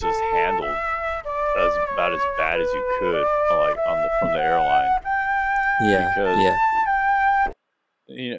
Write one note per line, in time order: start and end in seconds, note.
0.01 0.61 A4
0.61 1.23 E5
1.24 1.86 D5
1.86 2.49 C#5
2.53 3.12 B4
3.12 3.74 D5
3.75 4.36 E5
4.36 4.99 F#5
5.04 6.24 G5
6.24 6.86 A5
6.86 7.48 G5